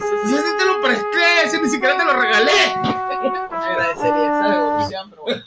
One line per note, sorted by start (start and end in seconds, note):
0.00 1.81 G#4
1.81 3.51 F#4
3.51 3.96 E4
3.99 4.90 D4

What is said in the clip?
Sí. Ese sí te lo presté, ese ni siquiera te lo regalé. Agradecería esa devolución, pero bueno.